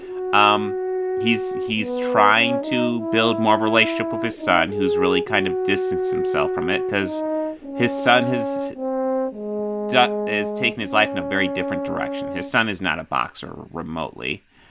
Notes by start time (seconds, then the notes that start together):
0.00 F#4
1.77 B3
2.34 C#4
2.61 D#4
2.90 E4
4.37 D#4
4.68 G#4
5.25 F#4
6.97 D#4
7.62 C#4
8.74 C4
9.32 G#3
10.78 C#4